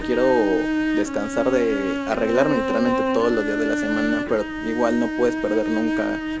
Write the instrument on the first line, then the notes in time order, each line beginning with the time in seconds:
cello
0.00 D#4
1.05 C#4
2.14 C4
3.20 D4
4.29 D#4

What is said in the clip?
quiero descansar de arreglarme literalmente todos los días de la semana, pero igual no puedes perder nunca